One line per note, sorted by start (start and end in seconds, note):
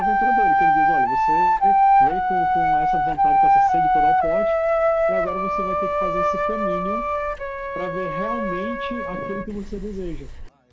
0.00 1.05 G5
1.05 1.58 A5
1.60 2.09 G5
2.09 3.14 F#5
3.16 3.68 G5
3.68 4.21 F#5
4.21 5.25 E5
5.25 7.36 D5
7.38 9.49 C#5